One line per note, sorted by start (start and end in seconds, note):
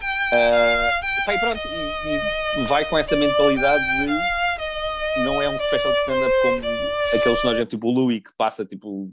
0.00 0.51 G5
0.52 1.02 F5
1.02 1.27 G5
1.28 1.53 F5
1.54 3.06 D#5
3.07 3.56 D5
3.56 4.07 G5
4.07 4.58 F5
4.58 5.59 D#5
5.59 6.08 D5
6.08 6.59 C5
6.62 7.61 D5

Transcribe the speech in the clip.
Uh, pá, e pronto, e, e vai com essa mentalidade de não é um special de stand-up como aqueles nós, tipo o Louis, que passa tipo